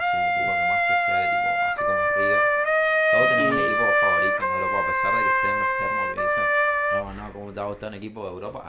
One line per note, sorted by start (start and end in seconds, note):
0.00 1.76 F5
1.77 2.65 D5
2.65 3.51 D#5
3.51 4.39 D5
4.41 6.16 C5
6.16 7.05 D5